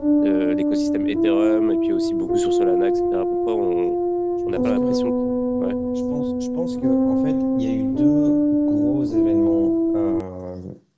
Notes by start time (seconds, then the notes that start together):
0.00 D4
1.14 E4
2.28 F4
4.56 B3
6.80 C4
7.95 D4
9.11 E4